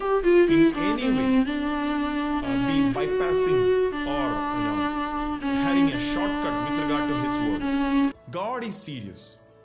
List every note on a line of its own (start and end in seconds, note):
0.00 0.23 G4
0.23 0.48 F4
0.48 0.72 E4
0.74 0.99 D4
1.00 1.45 C4
1.45 2.43 D4
2.43 2.92 C#4
2.94 3.92 F#4
3.92 5.39 D4
5.41 5.90 C#4
5.91 7.60 D4
7.60 8.09 C#4